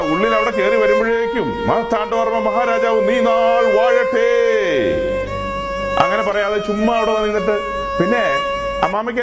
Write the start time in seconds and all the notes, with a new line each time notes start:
0.00 C#5
0.51 C5
1.06 A#4
2.11 C5
5.26 C#5
6.33 D#5
7.36 C#5